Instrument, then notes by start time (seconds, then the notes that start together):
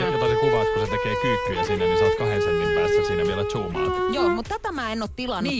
violin
0.00 A4
0.87 B4
1.55 A4
1.67 G#4
1.78 A4
2.18 G#4
3.74 F#4
4.16 F4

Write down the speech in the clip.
Ja, jota sä kuvaat, kun se tekee kyykkyjä siinä, niin sä oot kahden sentin päässä siinä vielä zoomaat. Joo, mutta tätä mä en ole tilannut, niin.